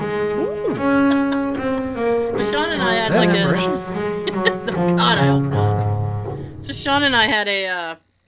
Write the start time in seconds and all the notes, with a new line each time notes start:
0.00 G#3
0.77 C#4
1.58 C4
1.95 A#3
2.36 G#3
2.77 F#3
3.13 F3
3.54 F#3
3.94 G#3
4.33 F#3
4.75 F3
5.15 C#3
5.52 G#2